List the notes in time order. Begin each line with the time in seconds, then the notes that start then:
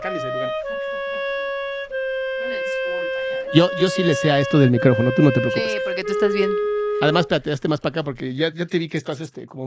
0.00 D#5
0.63 C#5
1.89 C5
3.45 C#5
4.73 C5
6.02 G#4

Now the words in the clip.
Cámbiese de lugar. Una disculpa, ya ves. Yo, yo sí le sé a esto del micrófono, tú no te preocupes. Sí, porque tú estás bien. Además, espérate, hazte más para acá porque ya, ya te vi que estás este, como